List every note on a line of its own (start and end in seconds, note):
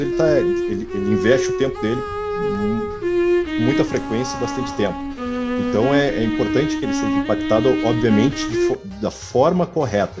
0.02 0.88 F4
0.89 1.74 F#4
1.74 3.02 G#4
3.02 3.45 F4
3.46 3.87 D#4
3.87 5.16 C#4
5.17 5.80 B3
5.80 6.01 C#4
6.06 6.82 D#4
6.82 7.24 C#4
7.24 8.07 D#4
8.07 8.28 C#4
8.32 8.52 D#4
8.52 8.73 F4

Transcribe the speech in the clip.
ele, tá, ele, ele investe o tempo dele com muita frequência e bastante tempo. Então é, é importante que ele seja impactado, obviamente, fo da forma correta.